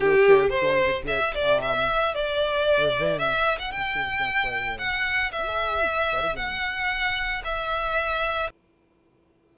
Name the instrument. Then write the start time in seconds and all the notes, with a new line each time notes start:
violin
0.00 G4
0.49 C5
1.07 E5
1.34 D5
1.61 E5
2.14 D5
3.18 E5
3.58 F#5
3.71 G5
4.78 F#5
5.31 E5
6.36 F#5
7.44 E5